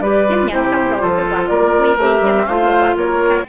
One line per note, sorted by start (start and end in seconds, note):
0.00 0.49 G3
0.00 0.27 G4
0.00 0.51 B4
0.00 0.49 D5
0.28 0.50 F4
0.50 1.00 C3
0.50 0.98 E4
0.50 1.02 G4
0.50 1.47 C5
0.98 1.50 F3
0.98 1.96 F4
0.98 1.49 A4
1.47 1.96 A#3
1.47 2.46 A#4
1.47 1.96 D5
1.96 2.21 A3
1.96 2.47 G4
1.96 2.47 E5
2.21 2.45 G3
2.46 2.96 A3
2.46 3.45 F4
2.46 2.95 C5
2.46 2.96 F5
2.96 3.44 A#3
2.96 3.45 A#4
2.96 3.45 C#5